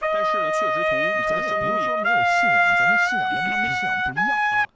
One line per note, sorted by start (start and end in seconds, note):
0.01 2.04 D#5
2.04 3.07 F5
3.07 4.11 F#5
4.15 4.65 G#5